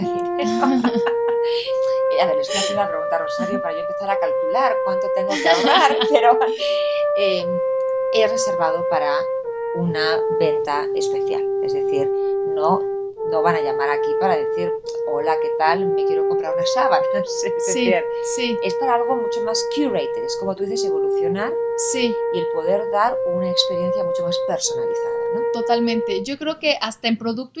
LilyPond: \new Staff \with { instrumentName = "horn" } { \time 4/4 \tempo 4 = 73 f'4 ais'4 c''4 d''4~ | d''4 c''4. ais'8 a'4 | d''4 c''2~ c''8 ais'8 | a'4 g'2. |
a'2 ais'4 g'4 | c''4 ais'2.~ | ais'4 g'4 ais'2 | c''2 ais'2 | }